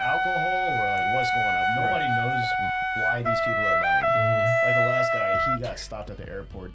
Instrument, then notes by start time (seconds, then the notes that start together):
trumpet
0.00 F#5
3.24 E5
3.83 G5
4.02 E5